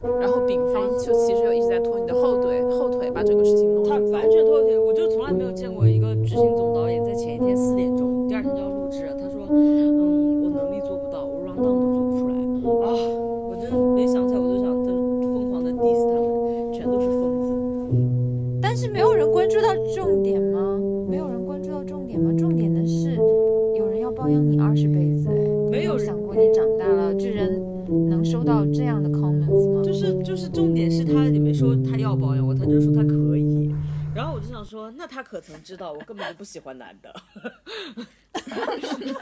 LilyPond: \new Staff \with { instrumentName = "tuba" } { \time 4/4 \tempo 4 = 57 b4 ais4 b4 gis4 | a4 fis8 a,8 ais4 b4 | cis'4 d'4 cis'4 b4 | ais4 b2 ais4 |
b4 b,4 a4 g4 | fis4 e4 a4 d4 | gis4 a8 g8 fis8 e8 d4 | g8 fis8 e8 d8 c4 d4 | }